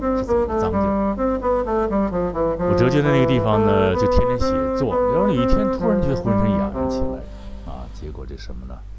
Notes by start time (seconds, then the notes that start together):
0.00 C4
0.27 A#3
0.47 A3
0.71 G3
1.16 C4
1.41 B3
1.65 A3
1.89 G3
2.10 F3
2.32 E3
2.58 F3
3.01 E3
3.50 A3
3.91 B3
4.39 C4
4.89 B3
5.35 C4
5.78 F3
6.24 G3
6.72 C3